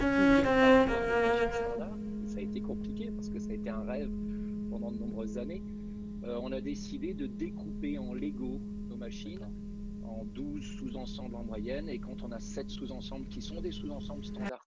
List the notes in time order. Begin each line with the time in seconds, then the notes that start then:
0.00 C#4
0.45 C4
0.87 A#3
1.77 G#3